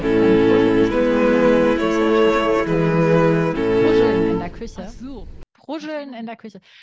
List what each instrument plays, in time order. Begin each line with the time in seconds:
0.00 cello A2, viola C#4, violin E4 A4
0.89 cello G#3, viola B3, violin B4
1.77 cello A3, viola A3, violin C#5
2.65 cello E3, viola G#3, violin B4
3.53 cello A2, viola C#4, violin A4